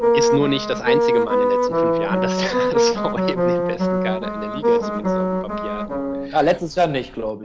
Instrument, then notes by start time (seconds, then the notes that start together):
bassoon
0.00 A#3
0.39 G#3
0.85 A#3
1.28 B3
1.70 E3
2.08 F#3
2.50 B3
2.73 A#3
2.94 G#3
3.16 F#3
3.35 F3
3.78 F#3
4.20 G#3
4.62 A#3
4.80 G#3
5.03 F#3
5.48 G#3
5.87 C#3